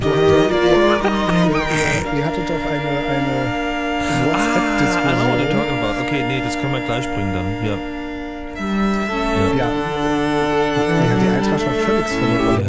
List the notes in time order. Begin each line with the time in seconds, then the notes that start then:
0.00 D#3 G4 A#4 D#5
0.47 A#3 F4 D5
0.75 G#3
1.00 G3 D#4 D#5
1.25 F3
1.50 D#3 G5
2.03 A#3 D4 F5
8.55 G3 E5
9.08 A3 C#4 A4
9.57 D3 D4 F#5
10.86 E3
11.10 F#3
11.34 G3
11.58 A3 E5
12.08 A2 C#4
12.36 G4